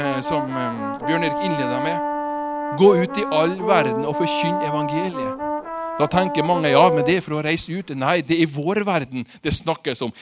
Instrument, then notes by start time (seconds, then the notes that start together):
trombone
0.00 C#4
0.23 D4
0.49 E4
0.74 C#4
1.02 D4
2.81 B3
3.07 C#4
3.59 A3
4.10 D4
5.11 C4
5.37 D4
5.63 E4
6.11 D4
6.52 C4
6.63 B3